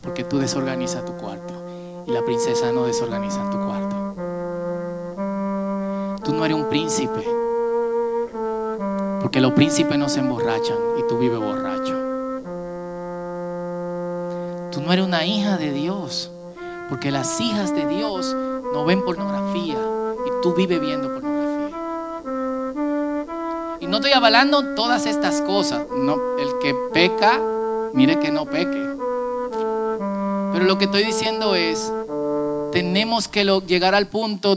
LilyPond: \new Staff \with { instrumentName = "bassoon" } { \time 4/4 \tempo 4 = 58 f2 ais4 g4 | f4 g4 a4 ais4 | a8 g8 d'4 ais4 c'4 | f1 |
f'8 e'8 d'8 c'8 b8 g8 a8 b8 | c'8 d'8 e'8 c'8 d'8 e'8 cis'4 | d'4 b4 a4 d'8 cis'8 | b8 a8 g4 a4 d4 | }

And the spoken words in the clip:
porque tú desorganizas tu cuarto. Y la princesa no desorganiza en tu cuarto. Tú no eres un príncipe porque los príncipes no se emborrachan y tú vives borracho. Tú no eres una hija de Dios, porque las hijas de Dios no ven pornografía y tú vives viendo pornografía. Y no estoy avalando todas estas cosas. No, el que peca, mire que no peque. Pero lo que estoy diciendo es, tenemos que llegar al punto